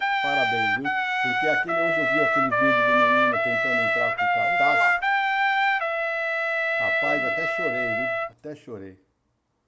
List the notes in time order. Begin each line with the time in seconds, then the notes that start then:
0.00 G5
0.83 F#5
1.67 E5
2.50 D5
3.33 E5
4.17 F5
5.01 G5
5.80 E5